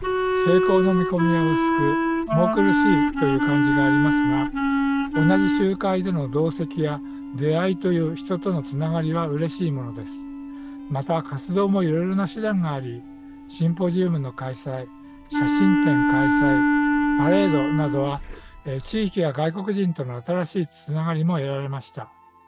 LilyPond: \new Staff \with { instrumentName = "clarinet" } { \time 4/4 \tempo 4 = 106 fis'2 e'2 | a8 d'4 cis'8 d'2 | cis'4 d'4 cis'2~ | cis'1~ |
cis'1~ | cis'1~ | cis'2. d'4~ | d'1 | }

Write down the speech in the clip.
成功の見込みは薄く、重苦しいという感じがありますが、同じ集会での同席や出会いという人とのつながりは嬉しいものです。また活動もいろいろな手段があり、シンポジウムの開催、写真展開催、パレードなどは、え地域や外国人との新しいつながりも得られました。